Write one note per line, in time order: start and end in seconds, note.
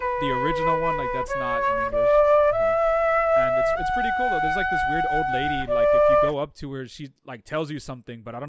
0.00 1.26 B4
1.27 1.91 C#5
1.91 2.52 D5
2.52 3.76 E5
3.76 5.65 F#5
5.67 6.30 D5